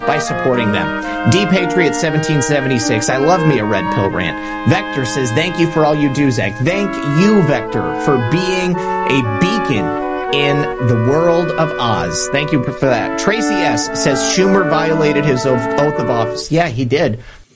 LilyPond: <<
  \new Staff \with { instrumentName = "flute" } { \time 4/4 \tempo 4 = 117 dis''2 f''2 | g''2~ g''8 gis''8 ais''4 | gis''1~ | gis''4 e''2 fis''4 |
gis''4 a''4 gis''4 fis''4~ | fis''4 d''2.~ | d''4 e''4 fis''4 e''4 | d''4 e''2 d''4 | }
  \new Staff \with { instrumentName = "oboe" } { \time 4/4 g'8 gis'8 ais'4 c''4 ais'4~ | ais'2 c''4 cis''4 | c''1~ | c''4 cis''2 b'4~ |
b'4 a'4 d''4 a'8 b'8 | cis''4 b'2.~ | b'4 a'2~ a'8 g'8 | fis'4 b'4 a'2 | }
  \new Staff \with { instrumentName = "clarinet" } { \time 4/4 ais4 dis'2 d'4 | dis'1~ | dis'1~ | dis'4 e'2 dis'4 |
f'4 fis'2.~ | fis'1~ | fis'4 e'4 d'4 cis'4 | d'2 cis'4 fis'4 | }
  \new Staff \with { instrumentName = "bassoon" } { \time 4/4 dis8 f8 g4 gis4 ais4 | dis4 dis'8 d'8 c'8 ais8 gis8 g8 | gis1~ | gis4 cis'4 a2 |
gis4 fis4 cis'4 d'4 | ais4 b2.~ | b4 cis'4 d'4 a4 | b8 a8 g4 a4 d4 | }
>>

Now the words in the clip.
by supporting them. D Patriot 1776. I love me a red pill rant. Vector says, thank you for all you do, Zak. Thank you, Vector, for being a beacon in the world of Oz. Thank you for that. Tracy S says Schumer violated his oath of office. Yeah, he did.